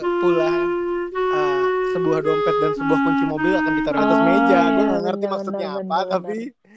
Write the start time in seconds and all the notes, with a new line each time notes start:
0.01 F4
1.11 F#4
2.21 G#4
2.76 C#4
3.34 D#4
3.89 C#4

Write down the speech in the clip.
pula eh, sebuah dompet dan sebuah kunci mobil akan ditaruh di atas Oh, meja. Gue iya, nggak ngerti bener, maksudnya bener, apa, bener, tapi